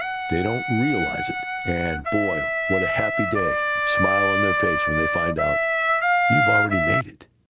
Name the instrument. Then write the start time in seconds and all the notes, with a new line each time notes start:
trumpet
0.00 F#5
2.05 E5
3.34 D5
5.37 E5
6.01 F5
6.70 E5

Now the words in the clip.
They don't realize it. And boy, what a happy day. Smile on their face when they find out you've already made it.